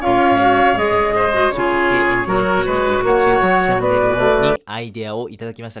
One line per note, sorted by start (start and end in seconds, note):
0.00 0.76 C#4
0.00 0.39 F4
0.00 1.14 C#5
0.00 0.77 F5
0.39 0.75 F#4
0.75 1.50 G#3
0.75 1.32 G#4
0.75 1.50 D#5
1.15 1.53 C5
1.32 1.51 F#4
1.50 2.26 C#3
1.50 2.26 F4
1.50 3.02 C#5
1.57 2.28 G#4
2.26 2.64 F#3
2.26 4.53 F#4
2.26 2.65 A#4
2.65 3.03 G#3
2.65 3.03 B4
3.03 3.41 A#3
3.03 3.81 C#5
3.03 3.81 F#5
3.41 3.79 F#3
3.79 4.17 B3
3.79 4.56 B4
3.79 4.56 D5
4.17 4.55 A3